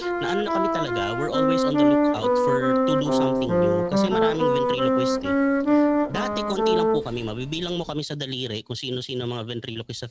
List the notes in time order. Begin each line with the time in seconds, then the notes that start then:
0.00 F4
0.46 E4
0.86 F4
1.32 C4
1.72 D4
2.21 B3
2.60 C4
3.04 C3
3.47 F3
3.90 G3
4.09 A3
4.38 B3
4.76 C4
5.23 C#4
5.64 D4
6.12 G#3
6.55 A3